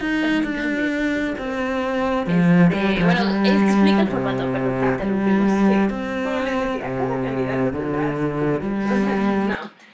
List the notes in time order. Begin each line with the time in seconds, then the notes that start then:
0.00 D#4
0.43 D4
1.38 C4
2.26 F3
2.73 G3
2.98 F3
3.15 G3
4.08 C3
5.01 G3
5.89 C4
6.82 C3
7.72 D3
8.61 G3